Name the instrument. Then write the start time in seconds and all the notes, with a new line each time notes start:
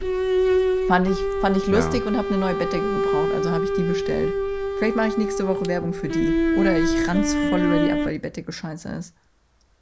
viola
0.01 F#4
1.04 G4
6.09 E4
7.12 D4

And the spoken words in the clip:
Fand ich, fand ich Ja. lustig und habe eine neue Bettdecke gebraucht, also habe ich die bestellt. Vielleicht mache ich nächste Woche Werbung für die. Oder ich ranz voll über die ab, weil die Bettdecke scheiße ist.